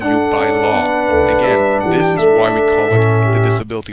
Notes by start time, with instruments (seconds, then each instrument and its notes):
0.00 tuba D4, trombone D4, horn A4, trumpet F#5
0.36 tuba C#4
0.72 tuba B3, horn B4
1.08 tuba A3
1.43 tuba G3, trumpet E5
1.80 tuba E3, horn G4, trumpet F#5
1.98 trumpet G5
2.16 tuba A3, horn A4, trumpet E5
2.90 tuba A2, trombone C#4
3.24 horn G4